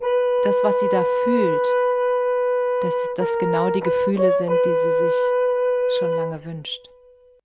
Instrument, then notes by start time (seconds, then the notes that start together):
horn
0.00 B4
3.19 A#4
3.82 B4
4.15 C#5
4.47 B4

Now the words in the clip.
das, was sie da fühlt, dass das genau die Gefühle sind, die sie sich schon lange wünscht